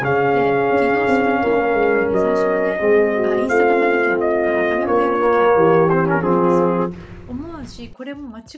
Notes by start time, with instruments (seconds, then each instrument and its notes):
0.00 tuba C#3, trombone C#4, horn G#4, trumpet F5
0.70 tuba C#4
1.07 tuba C4
1.41 tuba A#3, horn A#4
1.73 tuba G#3
2.11 tuba F#3, trumpet D#5
2.78 tuba G#3, trombone C4, horn G#4
3.14 horn F#4
3.48 tuba A3, horn F4, trumpet F5
4.20 trumpet D#5
4.86 tuba A#3, trumpet C#5
5.19 trombone A#3
5.55 tuba E3, horn G4
5.89 trombone C4, trumpet C5
6.04 trombone C#4, trumpet A#4
6.21 tuba F3, trombone C4, horn F4, trumpet G#4